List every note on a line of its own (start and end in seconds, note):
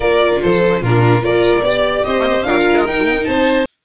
0.00 0.39 A#3
0.00 0.83 F4
0.00 0.40 A#4
0.00 0.41 D5
0.42 0.81 F3
0.42 0.81 A4
0.42 0.82 C5
0.81 1.22 A#2
0.81 1.21 D4
0.81 1.22 F4
0.81 1.24 A#4
1.21 1.62 A#3
1.21 1.61 F4
1.21 1.64 A#4
1.21 2.04 D5
1.62 2.02 B3
1.62 2.46 G4
1.62 2.05 D5
2.04 2.42 C4
2.04 2.46 C5
2.04 2.42 D#5
2.42 2.83 D4
2.42 2.87 F4
2.42 3.28 A#4
2.42 2.83 F5
2.85 3.26 D#4
2.85 3.66 D#4
2.85 3.24 G5
3.24 3.66 C4
3.24 3.66 C5
3.24 3.65 A5